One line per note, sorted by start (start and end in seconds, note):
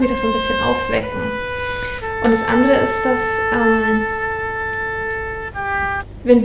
0.00 1.00 C5
1.02 2.01 B4
2.01 5.51 A4
5.53 6.03 G4